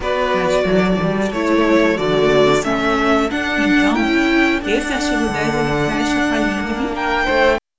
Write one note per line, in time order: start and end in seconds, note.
0.00 0.64 B3
0.00 1.33 F#4
0.00 0.65 B4
0.00 1.32 D5
0.64 0.97 F#3
0.64 6.91 A4
1.03 1.32 G3
1.32 1.97 A3
1.32 1.96 E4
1.32 1.97 C#5
1.96 2.63 D3
1.96 2.62 F#4
1.96 2.63 D5
2.63 3.30 A3
2.63 3.29 C#4
2.63 3.30 E5
3.30 3.94 D4
3.30 3.96 D4
3.30 3.94 F#5
3.94 4.61 C#4
3.94 4.60 E4
3.94 4.60 G5
4.61 5.27 D4
4.61 7.58 D4
4.61 6.94 F#5
5.27 5.92 D3
5.92 6.58 D4
6.60 7.26 A#3
6.93 7.24 A#4
6.93 7.58 G5
7.24 7.58 A3
7.24 7.57 C5